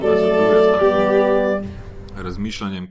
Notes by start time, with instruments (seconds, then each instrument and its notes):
0.00 tuba F#3, horn A3, violin A4, clarinet D5
0.78 tuba G3, horn B3, violin G4